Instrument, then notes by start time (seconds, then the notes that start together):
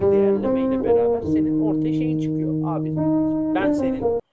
tuba
0.00 G3
0.43 C4
0.86 A#3
1.23 D#3
2.96 D#4
3.61 D4
3.78 C4
4.01 A#3